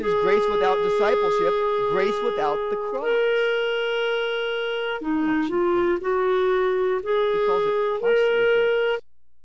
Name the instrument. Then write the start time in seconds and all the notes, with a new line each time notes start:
clarinet
0.00 G#4
3.01 A#4
5.01 D#4
5.48 F4
6.00 F#4
7.03 G#4
8.00 A#4